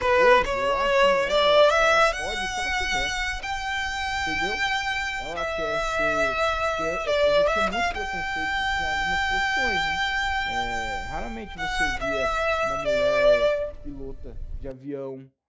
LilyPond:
\new Staff \with { instrumentName = "violin" } { \time 4/4 \tempo 4 = 140 b'4 cis''2 d''4 | e''4 fis''2. | g''1~ | g''8 e''2.~ e''8~ |
e''8 d''4 e''8 f''8 g''4.~ | g''1~ | g''2. fis''4 | e''2 d''2 | }